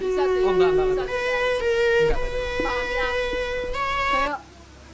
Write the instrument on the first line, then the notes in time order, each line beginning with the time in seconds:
viola
0.00 F#4
1.07 B4
1.60 A#4
2.14 B4
3.74 C#5